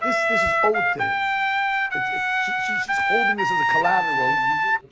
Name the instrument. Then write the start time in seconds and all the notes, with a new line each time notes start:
trumpet
0.00 E5
0.73 F5
0.98 G5
1.90 F#5
2.87 G5
3.37 A#5
3.83 A5